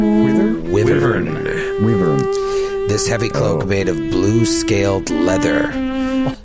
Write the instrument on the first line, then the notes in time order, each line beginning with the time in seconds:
viola
0.00 E4
0.66 F4
1.27 G4
3.80 E4
5.09 D4
5.70 C4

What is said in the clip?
Wither? Wyvern. Wyvern. This heavy cloak Oh. made of blue scaled leather